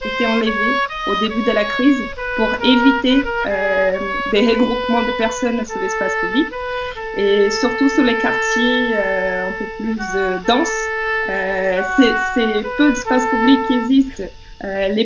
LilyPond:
\new Staff \with { instrumentName = "oboe" } { \time 4/4 \tempo 4 = 138 c''4 cis''4 dis''4 cis''4~ | cis''4 b'4 ais'4 b'8 ais'8 | gis'4 cis''4 b'2~ | b'4 a'2 b'4 |
a'1~ | a'2. fis'4 | a'2. fis'4~ | fis'4 b'4 a'2 | }